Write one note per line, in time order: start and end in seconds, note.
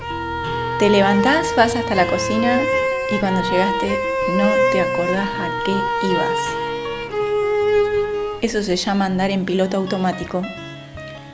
0.00 1.93 A#4
1.93 3.22 C5
3.25 3.87 A#4
3.87 5.16 C5
5.16 7.09 A#4
7.11 8.40 G#4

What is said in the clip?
te levantás, vas hasta la cocina y cuando llegaste no te acordás a qué ibas. Eso se llama andar en piloto automático.